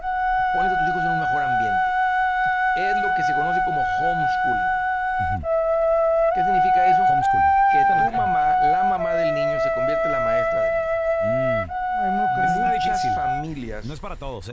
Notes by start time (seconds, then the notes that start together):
0.00 F#5
5.43 E5
6.31 F#5
7.20 G5
8.11 F#5
8.98 E5
11.67 F#5